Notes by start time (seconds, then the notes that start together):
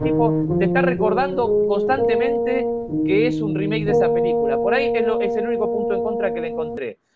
0.00 D#3
0.49 F3
0.97 F#3
1.43 G#3
1.97 A#3
2.89 D#3
3.88 A#3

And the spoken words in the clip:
tipo te está recordando constantemente que es un remake de esa película. Por ahí es, es el único punto en contra que le encontré.